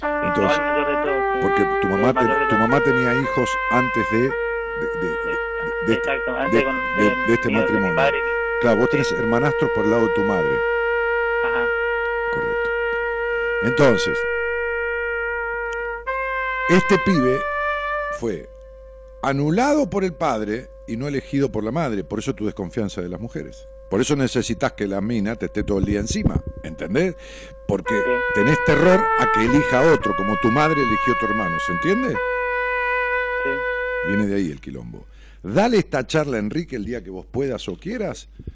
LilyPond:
\new Staff \with { instrumentName = "trumpet" } { \time 4/4 \tempo 4 = 56 d'4 g'4 a'8 ais'8 c''4 | ais'2 c''4 ais'4~ | ais'1~ | ais'2. c''4 |
d''4 c''2.~ | c''1~ | c''2 b'4 a'8 b'8 | cis''2 b'2 | }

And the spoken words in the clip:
Entonces, el mayor de todos. Porque tu mamá, tu mamá tenía hijos antes de de, de, de, este matrimonio. claro, vos tenés hermanastros por el lado de tu madre. Ajá. Correcto. Entonces, este pibe fue anulado por el padre y no elegido por la madre, por eso tu desconfianza de las mujeres. Por eso necesitas que la mina te esté todo el día encima, ¿entendés? Porque tenés terror a que elija otro, como tu madre eligió a tu hermano, ¿se entiende? Sí. Viene de ahí el quilombo. Dale esta charla, Enrique, el día que vos puedas o quieras,